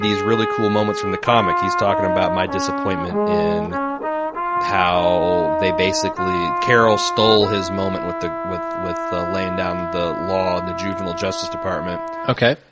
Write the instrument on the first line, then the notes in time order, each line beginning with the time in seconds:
trombone
0.00 G#4
1.25 F4
1.86 D#4
2.47 C#4
3.10 G#3
3.70 C#4
4.02 D#4
4.34 F4
4.93 D#4
6.16 F4
7.41 E4